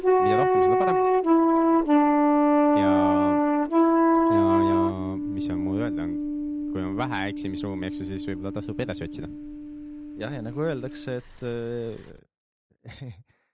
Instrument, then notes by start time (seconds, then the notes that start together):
saxophone
0.00 F#4
1.22 E4
1.83 D4
3.68 E4
4.90 D4